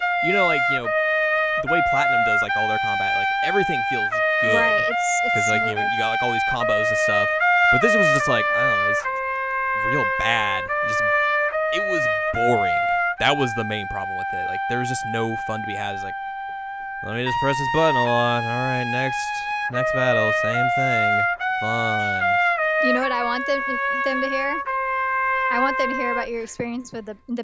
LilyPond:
\new Staff \with { instrumentName = "trumpet" } { \time 4/4 \tempo 4 = 73 f''4 dis''4 f''4 g''4~ | g''4 dis''4 f''4 g''4 | dis''4 f''8 dis''8 d''4 c''4~ | c''4 d''4 dis''4 f''4 |
g''1~ | g''4 ais''4 gis''2 | dis''4 f''4 fis''4 f''8 dis''8 | cis''2 c''2 | }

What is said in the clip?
you know, like you know the way Platinum does like all their combat, like everything feels good Right? It's it's because like you know you got like all these combos and stuff. But this was just like I don't know, it's real bad. It just it was boring. That was the main problem with it. Like there was just no fun to be had. It's like let me just press this button a lot. All right, next next battle, same thing, fun. You know what I want them them to hear? I want them to hear about your experience with the the